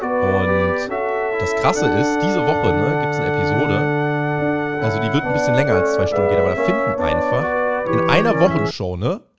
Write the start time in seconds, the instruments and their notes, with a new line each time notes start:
0.00 tuba B3, trombone F#4, horn B4, trumpet D5
0.47 trombone G4
0.87 tuba C#4, trombone F#4, horn A4, trumpet E5
1.32 trombone E4
1.72 trombone D4, tuba D4, trumpet F#5
2.64 tuba D3
4.39 tuba D4
4.78 tuba C#4, trombone E4
5.22 tuba B3, trombone D4, horn D5
5.67 tuba A3, trombone C#4
6.11 tuba G#3, trombone B3, trumpet E5
6.53 tuba A#3, trombone C#4, horn C#5
6.95 tuba B3, trombone D4, trumpet D5
7.41 trombone F#4, horn B4
7.85 tuba E3, trombone G4, trumpet C#5
8.25 trombone C#4, horn A#4, trumpet D5
8.49 horn G#4, trumpet E5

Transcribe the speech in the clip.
Und das Krasse ist, diese Woche ne, gibt es eine Episode, also die wird ein bisschen länger als zwei Stunden gehen, aber da finden einfach in einer Wochenshow, ne,